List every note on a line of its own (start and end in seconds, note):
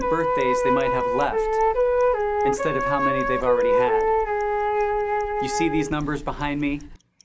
0.00 1.27 B4
1.31 1.74 A4
1.74 2.13 B4
2.13 2.55 G#4
2.58 3.42 C#5
3.44 3.86 B4
3.86 4.25 A4
4.25 5.94 G#4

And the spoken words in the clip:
birthdays they might have left instead of how many they've already had. You see these numbers behind me?